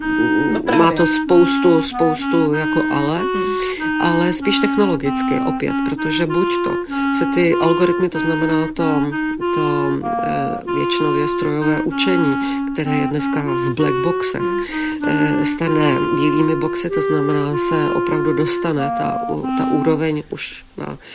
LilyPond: \new Staff \with { instrumentName = "clarinet" } { \time 4/4 \tempo 4 = 96 dis'4 e'8 dis'8 cis'4 b8 cis'8 | dis'4 fis'4 dis'4 cis'4 | c'4 cis'8 dis'8 f'4 cis'4 | f'4 dis'4 cis'8 dis'8 f'4 |
ais4 f'4. dis'8 cis'4~ | cis'8 c'8 cis'8 f'8 fis'4 f'8 dis'8 | d'4 f'2 g'4 | f'2 ais4 c'4 | }